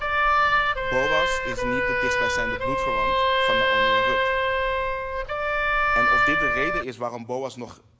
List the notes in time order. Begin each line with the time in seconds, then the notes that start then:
0.00 D5
0.75 C5
1.57 B4
2.59 C5
5.28 D5